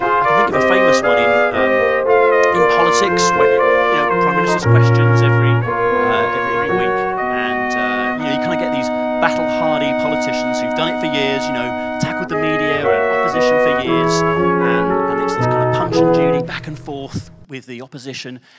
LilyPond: <<
  \new Staff \with { instrumentName = "trumpet" } { \time 4/4 \tempo 4 = 117 c''8 d''8 dis''4 f''4 dis''4 | f''8 dis''8 d''4 c''4 d''4 | c''4 ais'2 cis''4~ | cis''2 dis''2 |
fis''1~ | fis''1 | dis''4 e''4 dis''4 cis''4~ | cis''8 b'8 a'2 gis'4 | }
  \new Staff \with { instrumentName = "horn" } { \time 4/4 gis'8 ais'8 c''4 d''4 c''4~ | c''4 ais'4 a'8 c''4 ais'8~ | ais'8 a'8 f'2 ais'4~ | ais'2 b'2~ |
b'1~ | b'1~ | b'4 cis''4 b'4 gis'4~ | gis'2 fis'4 e'4 | }
  \new Staff \with { instrumentName = "trombone" } { \time 4/4 f'4 g'4 gis'4 g'4 | f'1~ | f'8. dis'16 cis'2 f'4~ | f'4 fis'2. |
dis'1~ | dis'1 | gis'4 fis'2 e'4 | cis'2 dis'4 b4 | }
  \new Staff \with { instrumentName = "tuba" } { \time 4/4 f'4 c'4 b4 c'8 ais8 | a4 ais4 f8 a8 ais4 | f4 ais,2 ais8 b8 | ais4 fis4 b2~ |
b1~ | b1~ | b4 ais4 b4 e4 | f4 fis4 b,4 e4 | }
>>